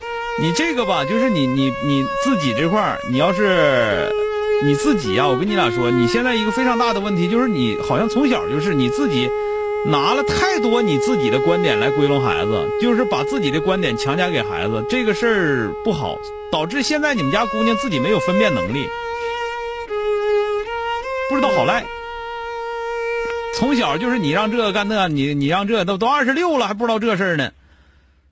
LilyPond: \new Staff \with { instrumentName = "violin" } { \time 4/4 \tempo 4 = 77 ais'4 c''4 cis''2 | c''4 gis'4. fis'8 f'4 | ais'4 gis'2.~ | gis'1~ |
gis'1~ | gis'2 cis''4 c''4 | ais'4. gis'4 ais'8 c''4 | ais'1 | }